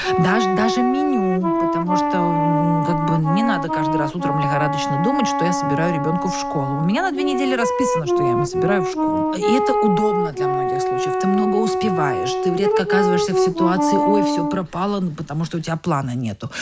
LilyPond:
\new Staff \with { instrumentName = "saxophone" } { \time 4/4 \tempo 4 = 131 fis'2. e'4 | d'2. cis'4 | dis'4 cis'2.~ | cis'2.~ cis'8 fis'8~ |
fis'8 b'4 f'4 fis'4 dis'8~ | dis'8 gis'2 fis'4.~ | fis'2.~ fis'8 gis'16 a'16 | gis'4 fis'8 e'8 d'2 | }